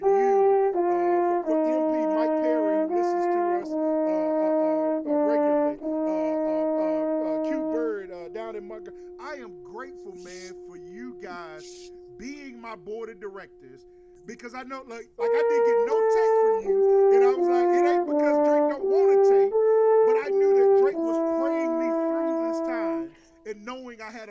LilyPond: \new Staff \with { instrumentName = "horn" } { \time 4/4 \tempo 4 = 83 g'4 f'4 dis'2 | f'4 dis'2 d'4 | dis'2. f'4~ | f'1~ |
f'1~ | f'4 ais'4 a'4 g'4 | f'4 d'4 g'4 a'4 | g'4 e'2. | }